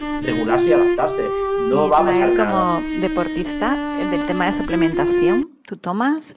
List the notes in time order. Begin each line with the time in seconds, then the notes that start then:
0.00 D4
0.22 D#4
0.47 F4
0.97 G4
1.97 F4
2.47 D#4
3.45 D4
4.68 E4
4.92 F4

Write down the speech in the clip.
regularse y adaptarse. No va a pasar como deportista, eh, del tema de suplementación, ¿tú tomas?